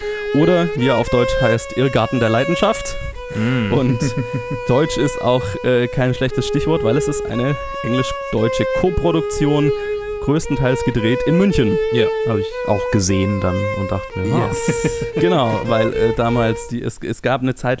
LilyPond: \new Staff \with { instrumentName = "violin" } { \time 4/4 \tempo 4 = 115 gis'4. ais'8 c''4 cis''4~ | cis''2 b'2~ | b'1 | gis'2 cis''2 |
c''4 gis'2. | ais'4 b'4 a'2 | b'4 c''2 ais'4~ | ais'4 a'8 ais'8 c''8 a'8 ais'4 | }